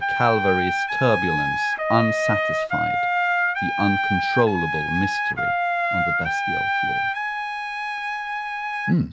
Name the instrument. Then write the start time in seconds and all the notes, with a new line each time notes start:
trumpet
0.00 G5
0.88 G#5
1.77 D#5
2.70 F5
3.55 G5
4.45 G#5
5.36 F5
6.24 G5
7.14 G#5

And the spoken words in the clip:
Calvary's turbulence unsatisfied, the uncontrollable mystery on the bestial floor. Hmm.